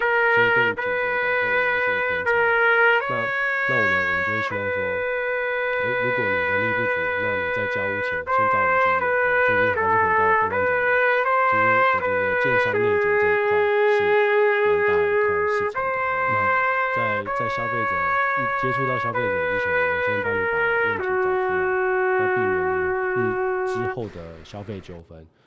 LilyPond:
\new Staff \with { instrumentName = "trumpet" } { \time 4/4 \tempo 4 = 80 ais'4 b'2 ais'4 | cis''2 b'2~ | b'2. c''4 | b'4 a'4 b'4 c''4 |
b'4 gis'2.~ | gis'4 c''2 cis''4~ | cis''4. b'4. ais'4 | fis'1 | }